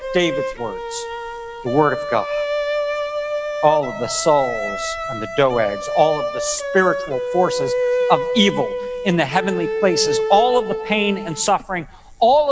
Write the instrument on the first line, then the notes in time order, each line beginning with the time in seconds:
violin
0.00 C5
0.57 A#4
1.66 D5
3.82 E5
5.49 D5
6.58 C#5
7.10 B4
9.28 A4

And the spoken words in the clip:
David's words, the word of God. All of the Sauls and the Doegs, all of the spiritual forces of evil in the heavenly places, all of the pain and suffering, all